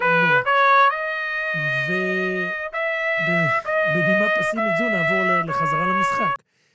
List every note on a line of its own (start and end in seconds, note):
0.00 0.44 B4
0.45 0.90 C#5
0.90 2.71 D#5
2.72 3.63 E5
3.64 4.55 D#5
4.56 5.47 E5
5.48 6.36 C#5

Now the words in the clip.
נורא. ובנימה פסימית זו נעבור לחזרה למשחק,